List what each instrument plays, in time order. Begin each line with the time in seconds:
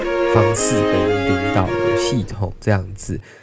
0.00 cello A#3, viola F4, violin A#4 C#5
0.54 cello C4, viola D#4, violin G#4 D#5
1.07 cello C#4, viola C#4, violin F5
1.39 viola D#4
1.65 cello A#3, viola F4, violin A#4 C#5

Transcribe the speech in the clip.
方式跟领导系统这样子。